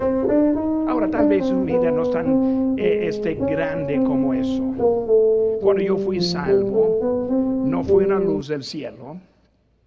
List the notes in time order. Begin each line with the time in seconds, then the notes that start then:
0.00 C4
0.28 D4
0.55 D#4
1.15 D4
1.39 C4
1.69 B3
2.24 C4
2.78 G#3
3.39 C#4
3.92 C4
4.78 A#3
5.06 A3
5.61 G3
6.15 F3
6.46 G3
6.72 A3
7.00 B3
7.28 C4
7.87 G3